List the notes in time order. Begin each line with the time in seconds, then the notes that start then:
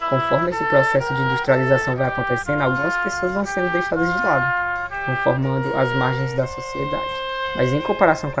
0.00 E4
0.50 A4
0.99 A#4
1.46 A4
1.96 G4
2.45 F4
3.44 G4
3.94 F4
4.89 G4
5.42 A#4
6.42 C5